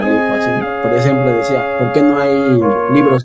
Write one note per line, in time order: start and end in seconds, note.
0.00 0.61 C4
0.00 2.58 G#4
0.00 0.61 D#5
0.00 0.61 G#5
0.61 2.58 C#4
0.61 3.18 C#5
0.61 2.58 F5
2.61 3.18 A#3
2.61 3.18 F4
2.61 3.18 C#5